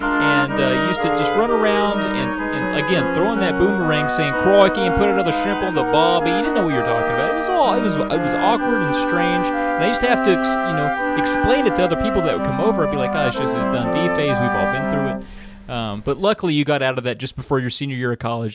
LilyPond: <<
  \new Staff \with { instrumentName = "flute" } { \time 4/4 \tempo 4 = 126 ais'4 dis''4 f''4 dis''4~ | dis''8 cis''8 b'2 ais'4 | dis''2 f''4. fis''16 gis''16 | fis''4 f''8 dis''2~ dis''8~ |
dis''4 f''4 g''2 | f''4 e''4. f''8 g''4~ | g''8 f''8 e''4 d''2 | c''4 d''2 e''4 | }
  \new Staff \with { instrumentName = "oboe" } { \time 4/4 f'4 ais'4. b'8 ais'4~ | ais'4 gis'2 fis'4~ | fis'2. b'4 | ais'4 gis'8 fis'8 g'2 |
ais'4 gis'4 g'2~ | g'1~ | g'2.~ g'8 f'8 | e'4 a'4 g'2 | }
  \new Staff \with { instrumentName = "clarinet" } { \time 4/4 d'4 dis'4 gis'4 g'4 | dis'2 cis'2 | b4 dis'4 cis'4 dis'4~ | dis'4 d'4 ais2 |
dis'4 d'2.~ | d'4 c'2 d'4~ | d'4 c'2 b4 | c'2 b4 g4 | }
  \new Staff \with { instrumentName = "bassoon" } { \time 4/4 gis4 g4 d4 dis4 | g4 gis8 fis8 f4 fis4 | b,4 b4 ais4 gis4 | ais2 dis2 |
g4 f4 b2~ | b4 c'2 b4~ | b4 c'4 g2 | a8 g8 f4 g4 c4 | }
>>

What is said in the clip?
and uh, used to just run around and and again throwing that boomerang, saying "crikey" and put another shrimp on the bobby. You didn't know what you were talking about. It was all it was it was awkward and strange, and I used to have to ex, you know explain it to other people that would come over. I'd be like, "Oh, it's just this Dundee phase. We've all been through it." Um, but luckily, you got out of that just before your senior year of college,